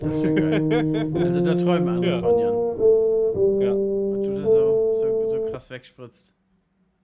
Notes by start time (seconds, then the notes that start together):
0.01 D#3
1.14 F3
2.22 A#3
2.78 A3
3.34 G3
4.42 A3